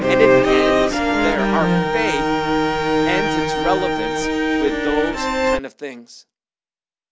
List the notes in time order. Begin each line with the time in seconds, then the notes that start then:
0.00 C3 D#4 G4 C5
0.43 C4 D#5
0.90 A#3 D4 A#4 F5
1.13 G#3
1.36 G3 D#4 G5
1.59 F3
1.84 D#3
4.21 D#4
4.70 D4
5.13 C4 C5 A5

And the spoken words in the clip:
And it ends there. Our faith ends its relevance with those kind of things.